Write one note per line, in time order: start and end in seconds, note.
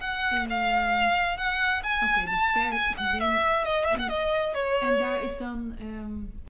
0.00 0.45 F#5
0.49 1.37 F5
1.37 1.82 F#5
1.83 2.26 G#5
2.26 2.71 A5
2.71 2.94 G#5
2.97 3.20 F#5
3.20 3.64 E5
3.64 3.85 D#5
3.85 3.96 E5
3.99 4.08 F#5
4.08 4.54 D#5
4.54 5.45 C#5